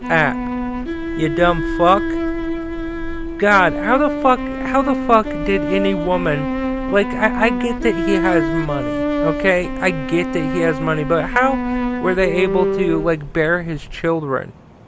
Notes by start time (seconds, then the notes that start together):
0.00 B3
0.86 E4
3.49 D4
4.34 C4
5.24 D4
6.10 C4
7.00 B3
7.81 E4
8.67 D4
9.61 C4
11.30 B3
12.21 G3